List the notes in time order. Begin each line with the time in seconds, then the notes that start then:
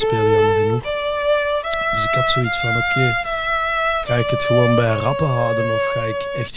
0.00 A4
0.84 D5
1.63 E5
2.43 F5
3.24 E5
4.05 D5
4.86 C#5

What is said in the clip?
spelen, jammer genoeg. Dus ik had zoiets van, oké, ga ik het gewoon bij rappen houden of ga ik echt